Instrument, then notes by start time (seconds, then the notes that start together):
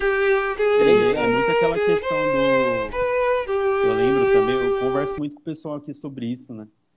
violin
0.00 G4
0.57 G#4
1.15 A#4
1.74 G#4
2.02 C5
2.92 B4
3.46 G4